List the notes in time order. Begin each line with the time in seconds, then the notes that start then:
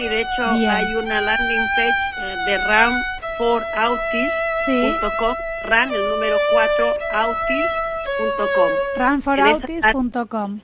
0.00 F#5
1.05 G5
2.12 F#5
3.21 E5
5.89 D5
6.99 E5
8.06 C#5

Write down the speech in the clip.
y de hecho Bien. hay una landing page eh, de run for Sí. run el número 4 autis.com runforautis.com.